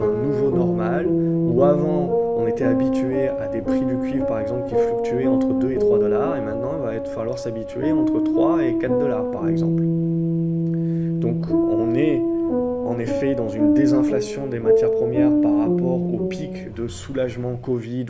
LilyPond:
\new Staff \with { instrumentName = "tuba" } { \time 4/4 \tempo 4 = 115 gis4 f4 e4 f4 | ais4 c'4 cis'4 c'4 | cis'4 ais4 c'4 gis4 | cis'2. dis'4 |
e'4 b4 e2~ | e2 e'2 | b4 cis'4 d'4 gis4 | a4 d'4 f4 fis4 | }